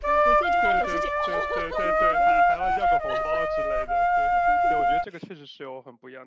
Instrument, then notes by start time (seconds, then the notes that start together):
flute
0.03 D5
0.42 F5
0.83 D5
1.73 D#5
2.13 F5
2.57 F#5
2.80 F5
2.99 D#5
3.87 F5